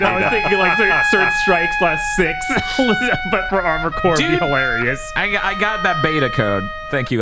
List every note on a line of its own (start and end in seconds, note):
0.00 2.24 G#5
2.24 3.53 F#5
3.54 3.86 F5
3.90 4.20 D#5
4.20 4.85 F5
4.85 7.11 D#5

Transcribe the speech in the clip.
know. I was thinking like certain, strikes plus six, but for Armored Core, would be hilarious. I, I got that beta code. Thank you,